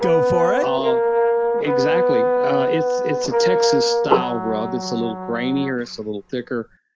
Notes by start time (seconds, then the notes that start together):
0.00 B3
0.81 A#3
1.64 B3
3.29 A#3
4.12 F#3